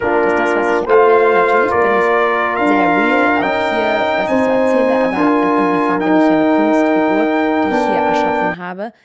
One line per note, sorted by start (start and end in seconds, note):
0.00 0.86 A#3
0.00 0.86 D4
0.00 0.85 F4
0.00 0.84 A#4
0.85 1.72 A3
0.85 3.42 F4
0.85 1.70 C5
0.85 1.70 F5
1.70 2.58 A#3
1.70 4.27 A#4
1.70 2.56 D5
2.56 3.42 D4
2.56 3.41 F5
3.41 4.27 C#4
3.41 5.14 D#4
3.41 4.27 G5
4.27 5.14 C4
4.27 5.14 C5
4.27 5.98 G#5
5.14 6.00 D4
5.14 6.00 F4
5.14 8.54 A#4
6.00 7.70 D#4
6.00 8.54 G5
7.70 8.54 B3
7.70 8.54 D4